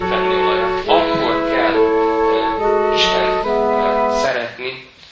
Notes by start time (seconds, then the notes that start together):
0.00 F#3 F#4 A4 C#5
0.84 G#3 E4 B4 E5
1.72 A3 A4 C#5
2.57 G#3 F#4 D#5
3.00 F#3
3.41 G#3 B3 B4 E5